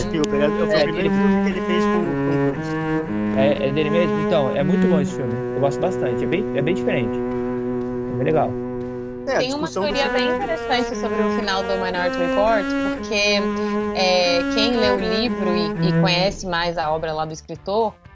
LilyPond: \new Staff \with { instrumentName = "cello" } { \time 4/4 \tempo 4 = 118 gis2 g4 gis4 | cis4 dis4 gis,4 gis4~ | gis4 fis4 b,2~ | b,1~ |
b,2.~ b,8 b8~ | b8 ais4 gis4 ais4 c'8~ | c'8 cis'4 gis2~ gis8 | cis'4 b8 a8 gis4 e4 | }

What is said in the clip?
Spielberg. Foi É, o primeiro ele- filme que ele fez com o Tom Cruise. É, é dele mesmo? Então, é muito bom esse filme. Eu gosto bastante. É bem, é bem diferente. É bem legal. É, Tem uma teoria é bem muito interessante sobre o final do Minority Report, porque é, quem lê o livro e, e conhece mais a obra lá do escritor